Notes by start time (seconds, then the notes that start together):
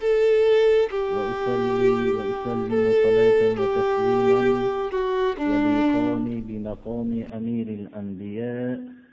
0.00 A4
0.90 G4
2.69 A4
3.56 G4
4.91 F#4
5.37 D4